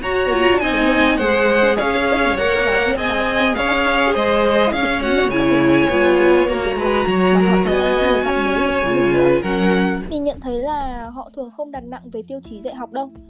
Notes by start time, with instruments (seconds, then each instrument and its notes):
0.00 viola F#4, cello F#4, violin C#5 A#5
0.32 viola F4
0.58 cello C4, viola D#4, violin D#5 G#5
1.17 cello G#3, viola G#4, violin C5 F#5
1.75 cello C#4, violin C#5 F5
2.37 cello A#3, viola A#4, violin F#5
2.95 cello C4, viola G#4, violin D#5 G#5
3.54 cello C#4, violin C#5 F5
4.13 cello G#3, violin C5 D#5
4.71 cello C#4, violin C#5 F5
5.02 viola F#4, violin F#5
5.28 cello C#3, viola E4, violin G#5
5.89 cello B3, viola F4
6.48 cello A#3, viola F#4, violin A#5
6.75 cello G#3, violin B4
7.06 cello F#3, violin C#5
7.40 violin A#4
7.65 cello B3, violin D#5 G#5
8.23 cello C#4, violin C#5
8.82 cello C#3, viola F4
9.13 violin B4
9.41 cello F#3, viola C#4, violin A#4 F#5